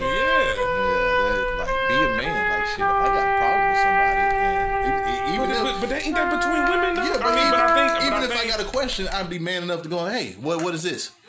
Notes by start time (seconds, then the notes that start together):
0.00 C5
0.56 B4
1.66 C5
2.23 G#4
2.78 G4
6.10 F4
7.21 E4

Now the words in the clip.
yeah. Yeah, that like be a man. Like shit, if I got a problem with somebody, and it, it, even But, if but, but that ain't that between women though. yeah, I mean, even, but I think even I if think, I got a question, I'd be man enough to go, hey, what what is this?